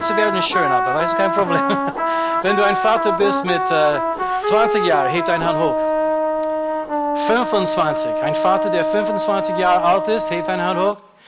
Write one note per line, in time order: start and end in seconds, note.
0.00 0.49 E4
0.52 0.98 F#4
0.98 1.45 E4
1.45 1.94 C#4
1.97 2.46 E4
2.46 2.95 F#4
2.95 3.20 E4
3.22 3.46 C#4
3.46 3.92 F#4
3.92 4.17 E4
4.18 4.42 F#4
4.42 4.92 G#4
4.92 5.15 F#4
5.15 5.40 E4
5.43 6.88 D#4
6.88 7.37 D4
7.37 10.93 D#4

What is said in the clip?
zu werden ist schön, aber weißt du, kein Problem. Wenn du ein Vater bist mit äh, 20 Jahren, heb deine Hand hoch. 25. Ein Vater, der 25 Jahre alt ist, hebt deine Hand hoch.